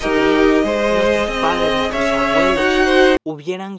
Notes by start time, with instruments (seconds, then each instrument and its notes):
0.00 cello D#4, viola G4, violin A#4 D#5
0.63 cello G#3, viola G#4, violin C5
1.27 cello C4, violin D#5
1.91 cello C#4, violin C#5 E5
2.55 cello D#4, viola F#4, violin F#5
2.85 violin C5